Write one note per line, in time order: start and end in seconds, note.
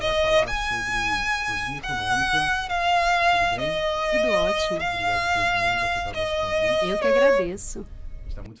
0.00 0.44 D#5
0.46 1.80 G#5
1.83 2.69 F#5
2.69 3.58 F5
3.58 4.79 D#5
4.79 6.13 F5
6.14 7.01 D#5
7.01 7.45 C#5